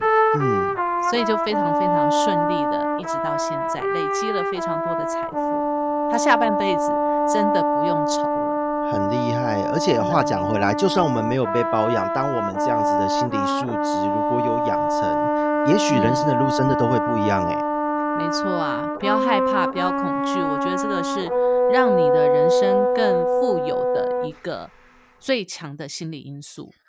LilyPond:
\new Staff \with { instrumentName = "trombone" } { \time 4/4 \tempo 4 = 79 a'8 g'8 f'8 e'8 d'2 | e'4 g'4 e'4 d'4~ | d'1~ | d'2. e'4~ |
e'8 d'4 cis'8 d'2~ | d'1~ | d'4 c'4 cis'2 | b1 | }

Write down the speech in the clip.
嗯，所以就非常非常顺利的，一直到现在累积了非常多的财富。他下半辈子真的不用愁了。很厉害，而且话讲回来，就算我们没有被包养，当我们这样子的心理素质如果有养成，也许人生的路真的都会不一样。诶没错啊，不要害怕，不要恐惧，我觉得这个是让你的人生更富有的一个最强的心理因素。